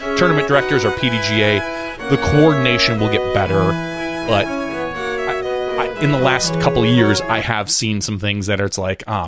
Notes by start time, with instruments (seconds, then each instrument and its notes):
0.00 double bass C#4, horn G#4, oboe C#5, violin E5
0.49 double bass D#4, horn F#4, oboe B4, violin F#5
0.97 horn E4, double bass E4, violin G#5
1.98 double bass A#3, horn C#4, oboe C#5, violin F#5
2.49 violin E5
2.97 double bass B3, horn F#4, oboe B4, violin D#5
3.45 double bass E3, horn E4, violin G#5
3.97 double bass E4
4.25 double bass D#4
4.45 double bass C#4, oboe C#5
4.71 double bass B3
4.93 double bass A#3, horn F#4, violin F#5
5.18 violin E5
5.42 double bass B3, oboe B4, violin D#5
5.70 double bass A#3
5.93 double bass G#3, horn E4, violin E5
6.18 double bass F#3, horn F#4, violin D#5
6.44 double bass E3, horn G#4, violin C#5
6.92 double bass F#3, horn F#4, oboe A#4
7.18 horn E4, oboe G#4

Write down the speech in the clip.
tournament directors or PDGA. The coordination will get better, but I, I in the last couple years, I have seen some things that it's like, oh